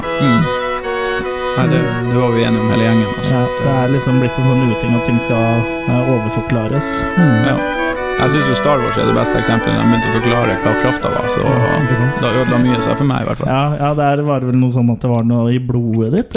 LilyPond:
<<
  \new Staff \with { instrumentName = "oboe" } { \time 4/4 \tempo 4 = 147 e''4 dis''8 e''8 fis''4 dis''4 | cis''4 dis''2.~ | dis''2 gis''2~ | gis''1~ |
gis''8 e''4 fis''4 g''4 fis''8~ | fis''8 e''2 fis''4 g''8 | a''4 g''4 fis''4 e''8 d''8 | cis''4 b'2 a'4 | }
  \new Staff \with { instrumentName = "oboe" } { \time 4/4 b'2 cis''4 b'4 | ais'4 b'2.~ | b'1~ | b'1~ |
b'8 a'2 b'8 cis''8 d''8~ | d''4. cis''8 b'8 a'4. | e''8 cis''8 d''8 a'4. b'4 | a'2 gis'4 e'4 | }
  \new Staff \with { instrumentName = "cello" } { \time 4/4 gis'4 fis'2.~ | fis'1~ | fis'2 e'2~ | e'1~ |
e'4. d'4. e'8 fis'8~ | fis'8 b'4 a'8 g'8 fis'8 e'8 d'8 | e'8 fis'4 e'8 fis'8 d'8 b4 | cis'8 d'8 e'8 b8 e'8 d'8 cis'4 | }
  \new Staff \with { instrumentName = "bassoon" } { \time 4/4 e4 b4 ais4 b4 | fis4 b2.~ | b2 e2~ | e2~ e8 e'4.~ |
e'8 cis'4 c'4 b4. | a8 g4 a4 d'8 cis'8 b8 | cis'8 a8 b8 cis'8 d'4 gis4 | a4 e2 a,4 | }
>>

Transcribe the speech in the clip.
Da. Mm. Nei, det, det var vi enige om hele gjengen. Altså. Ja, det er liksom blitt en sånn uting at ting skal eh, overforklares. Mm. Ja. Jeg syns jo Star Wars er det beste eksempelet. Når de begynte å forklare hva krafta var, så Ja, da ødela mye seg for meg, i hvert fall. Ja, ja, der var det vel noe sånn at det var noe i blodet ditt?